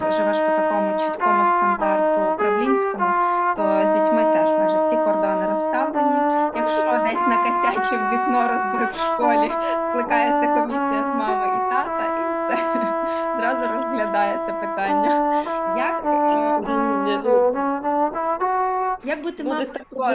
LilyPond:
\new Staff \with { instrumentName = "trombone" } { \time 4/4 \tempo 4 = 101 dis'2 f'4 dis'4 | gis'8 g'8 f'4 dis'2~ | dis'2 d'4 dis'4 | f'4 fis'2 e'8 d'8 |
e'4 d'4 cis'4 fis'4 | e'1~ | e'4 d'4 e'4 d'4 | cis'4 b8 cis'8 d'8 e'8 fis'4 | }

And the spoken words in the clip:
живеш по такому чіткому стандарту управлінському, то з дітьми теж майже всі кордони розставлені. Якщо десь накосячив вікно розбив в школі, скликається комісія з мами і тата, і все зразу розглядається питання. Як, е, Ні, Ну, як бути ну, мамою десь так